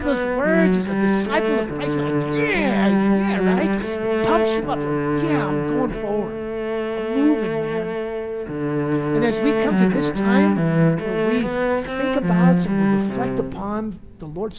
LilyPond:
\new Staff \with { instrumentName = "cello" } { \time 4/4 \tempo 4 = 142 b4 fis4 g4 a4 | d2 g2 | fis8 g8 a2 d4~ | d2 a2~ |
a1 | d2 a4 fis8 d8 | g4 e4 a4 b4 | c'4 f4 g4 c4 | }